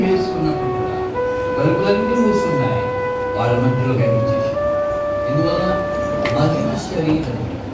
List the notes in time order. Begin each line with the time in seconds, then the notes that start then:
0.01 F#4
1.13 B4
3.98 C#5
4.53 D5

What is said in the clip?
వేసుకున్నప్పుడు కూడా తలుపులన్నీ మూసున్నాయి వాళ్ళ మధ్యలో చేసి ఎందువల్ల? మహిమ శరీరం